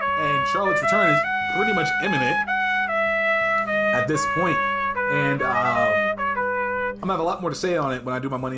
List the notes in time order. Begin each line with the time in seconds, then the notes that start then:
0.00 C#5
0.64 D5
0.82 E5
1.23 F#5
2.04 G#5
2.47 F#5
2.88 E5
3.66 D#5
4.13 C#5
4.95 B4
5.38 C#5
5.53 D#5
5.64 E5
5.74 D#5
6.17 C#5
6.35 B4